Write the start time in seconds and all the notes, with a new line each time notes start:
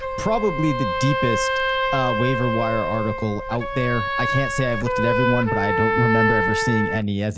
0.00 C5
3.59 C#5
4.84 B4
5.45 A4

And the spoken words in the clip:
Probably the deepest uh, waiver wire article out there. I can't say I've looked at everyone, but I don't remember ever seeing any as